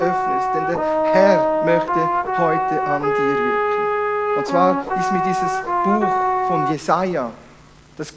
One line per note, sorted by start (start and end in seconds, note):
0.00 0.75 F#4
0.76 1.87 D#4
1.87 2.24 F4
2.25 3.00 F#4
3.02 4.47 G#4
4.47 4.84 C#4
4.90 5.65 F#4
5.65 6.01 F4
6.01 6.76 F#4